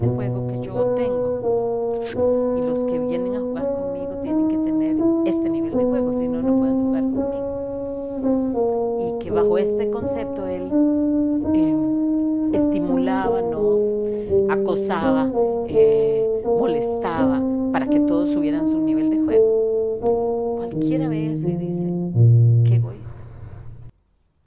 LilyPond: \new Staff \with { instrumentName = "tuba" } { \time 4/4 \tempo 4 = 84 b,4 b4 ais4 b4~ | b4 cis'4 dis'4 e'4 | b4 c'4 cis'4. c'8 | ais4 gis4 cis'4 d'4 |
dis'4. d'8 c'8 ais8 gis4 | g4 c'8 ais8 a4 ais4 | c'4 d'4 dis'4 a4 | ais4 dis4 f4 ais,4 | }